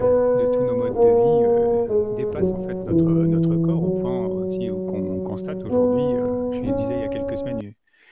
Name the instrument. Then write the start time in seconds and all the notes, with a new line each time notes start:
tuba
0.00 B3
0.95 A#3
1.87 G#3
2.39 F#3
2.89 E3
3.81 F#3
5.69 B3
6.66 C#4